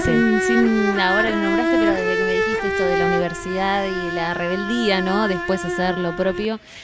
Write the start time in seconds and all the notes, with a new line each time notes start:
0.00 F#4
0.66 G4
0.95 F4
1.30 E4
1.95 A4
2.58 G4
3.21 F4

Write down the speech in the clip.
sin, sin- ahora lo nombraste, pero desde que me dijiste esto de la universidad y la rebeldía, ¿no? Después hacer lo propio,